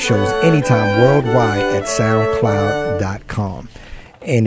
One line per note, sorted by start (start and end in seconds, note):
0.00 0.30 B3
0.00 0.61 A4
0.00 0.59 C#5
0.00 0.61 F#5
0.32 0.62 A3
0.59 0.90 B3
0.59 0.93 D4
0.59 1.19 B4
0.59 1.22 G5
0.90 1.20 C#4
0.90 1.22 E4
1.22 1.83 D4
1.22 1.53 F#4
1.22 1.52 A4
1.22 1.80 F#5
1.52 1.83 G4
1.52 1.83 B4
1.80 2.46 A3
1.80 3.06 A4
1.80 2.43 C#5
1.80 2.41 E5
2.43 3.07 D3
2.43 3.03 D5
2.43 3.04 F#5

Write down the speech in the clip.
shows anytime worldwide at soundcloud.com. And